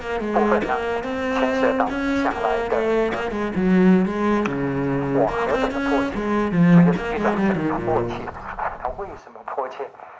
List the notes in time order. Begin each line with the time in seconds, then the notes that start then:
0.00 A#3
0.20 G#3
0.63 A#3
1.03 C4
1.89 C#4
2.31 A#3
2.71 A3
3.14 A#3
3.31 G#3
3.55 F#3
4.05 G#3
4.46 C#3
5.28 A#3
5.50 C4
5.70 C#4
6.14 G#3
6.51 F3
6.96 A#3
7.16 G#3
7.37 G3
7.55 D#3
7.76 A#2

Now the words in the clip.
部分呢，牵涉到下来的呃，我何等的迫切，主耶稣基督讲的迫切，他为什么迫切？